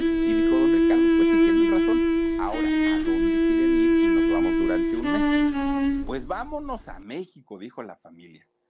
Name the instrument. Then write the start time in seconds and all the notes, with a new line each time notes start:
viola
0.00 E4
2.53 D#4
3.05 E4
5.03 D4
5.52 C#4